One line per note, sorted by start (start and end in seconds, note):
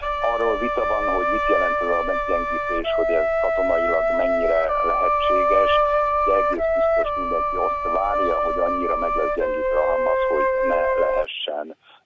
0.01 2.82 D5
2.83 4.67 E5
4.67 6.55 D5
6.57 7.04 E5
7.04 9.38 D5
9.38 11.25 C5